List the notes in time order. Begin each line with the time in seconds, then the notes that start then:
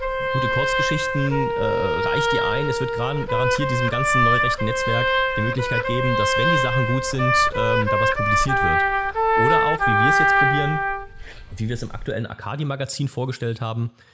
0.00 C5
1.30 A#4
3.27 B4
3.58 C5
3.91 D5
4.58 C5
5.57 B4
5.83 C5
7.18 D5
7.53 B4
7.85 C5
8.15 D5
8.47 G4
9.14 A4
9.79 G4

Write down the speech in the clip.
gute Kurzgeschichten, äh, reicht die ein. Es wird gerade garantiert diesem ganzen neurechten Netzwerk die Möglichkeit geben, dass wenn die Sachen gut sind, ähm, da was publiziert wird. Oder auch, wie wir es jetzt probieren, wie wir es im aktuellen Arcadi-Magazin vorgestellt haben,